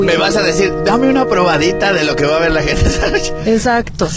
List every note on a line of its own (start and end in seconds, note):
0.00 3.46 D#3
0.00 3.46 A#3
0.00 3.46 F#4
0.00 3.46 D#5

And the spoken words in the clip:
Me Indio. vas a decir, dame una probadita de lo que va a ver la gente. Exacto.